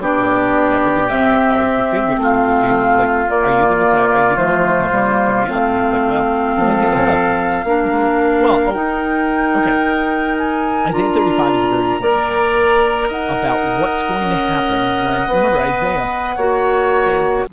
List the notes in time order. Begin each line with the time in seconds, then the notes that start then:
0.00 B3 D4 G4 D5
1.09 C4 E5
2.17 A3 F4 F5
3.27 A#3 D5
4.36 F3 A3 C5
4.91 G3 A#3
5.45 A3 C4 F5
6.55 F3 A4
7.63 A#3 D4 A#4
8.73 D#4 G5
10.37 G#5
10.91 D4 F4 A#5
12.00 A#3 A#4 D5
13.08 D#4 D#5 F#5
14.19 C#4
15.27 B3 B4
16.35 A#3 F#4 C#5